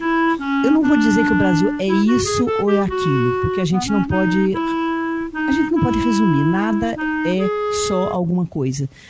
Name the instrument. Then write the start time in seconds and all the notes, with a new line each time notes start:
clarinet
0.00 E4
0.38 C#4
0.80 D4
1.86 E4
2.05 F#4
2.24 G#4
2.45 A4
2.65 G4
2.87 F#4
3.69 B3
3.85 C#4
4.07 D#4
4.51 E4
5.31 D#4
5.73 E4
6.94 D#4
7.36 G#4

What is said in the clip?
Eu não vou dizer que o Brasil é isso ou é aquilo, porque a gente não pode a gente não pode resumir, nada é só alguma coisa.